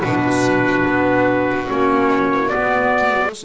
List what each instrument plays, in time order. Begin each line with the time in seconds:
0.00 double bass B2, clarinet D4, violin F#4, trumpet B4
0.86 double bass B3
1.66 double bass A#3, clarinet C#4, trumpet C#5
2.48 clarinet B3, double bass B3, trumpet D5